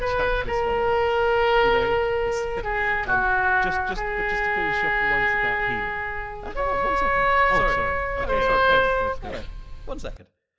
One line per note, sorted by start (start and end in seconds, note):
0.00 0.43 B4
0.47 2.63 A#4
2.63 3.07 G#4
3.07 3.94 F#4
3.96 6.55 G#4
6.55 8.27 C#5
8.27 9.14 C5